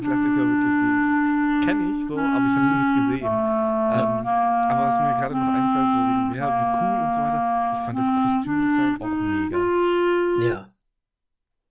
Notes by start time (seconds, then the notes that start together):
0.00 D4
2.12 C#4
3.20 A3
4.23 A#3
5.30 C4
6.38 A#3
7.91 C4
8.44 D4
8.99 D#4
9.50 F4